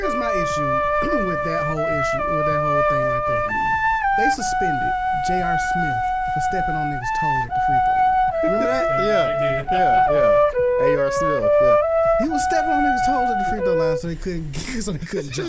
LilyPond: \new Staff \with { instrumentName = "flute" } { \time 4/4 \tempo 4 = 137 d''1 | e''4 d''2. | a''4~ a''16 g''8. fis''2~ | fis''1 |
a''4 fis''2 e''4~ | e''2 fis''4 d''4 | b'4 cis''4 d''4 e''4 | fis''2. b'4 | }